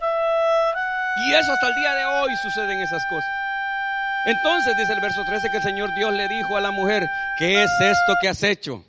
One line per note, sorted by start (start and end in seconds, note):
0.00 0.74 E5
0.74 2.24 F#5
2.25 7.50 G5
7.53 8.23 F5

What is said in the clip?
Y eso hasta el día de hoy suceden esas cosas. Entonces dice el verso 13 que el Señor Dios le dijo a la mujer, ¿qué es esto que has hecho?